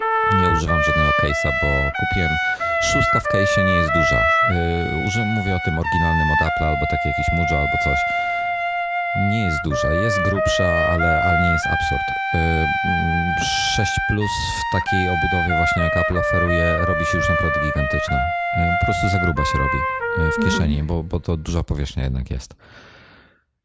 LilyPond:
\new Staff \with { instrumentName = "trumpet" } { \time 4/4 \tempo 4 = 93 a'4 d''4 e''4 fis''4 | e''4 d''4 e''4 fis''4~ | fis''4 a''4 f''2~ | f''2. d''4 |
dis''4 f''4 g''2~ | g''2 ais''4 g''4 | f''8 dis''8 d''8 dis''8 d''4. dis''8 | f''2 c''4 ais'4 | }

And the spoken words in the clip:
Nie używam żadnego case'a, bo kupiłem szóstka w case'ie nie jest duża. Yy, mówię o tym oryginalnym od Apple albo taki jakiś Mujo albo coś. Nie jest duża, jest grubsza, ale, ale nie jest absurd. 6 yy, Plus w takiej obudowie właśnie jak Apple oferuje, robi się już naprawdę gigantyczna. Yy, po prostu za gruba się robi w kieszeni, mhm. bo, bo to duża powierzchnia jednak jest.